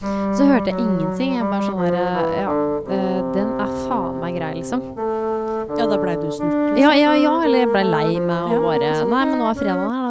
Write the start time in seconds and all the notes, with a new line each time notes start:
0.01 G3
0.69 F#3
1.39 G3
1.76 F3
2.12 E3
2.44 D3
2.85 C3
4.95 A3
5.67 D3
6.37 D4
7.04 C4
7.42 A#3
7.78 A3
8.12 F3
8.47 A#3
9.18 D#4
9.54 C#4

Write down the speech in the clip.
Så hørte jeg ingenting. Jeg bare sånn derre Ja, øh, den er faen meg grei, liksom. Ja, da blei du snurt, liksom? Ja, ja, ja. Eller jeg ble lei meg og Ja, bare? Nei, men nå er fredagen her.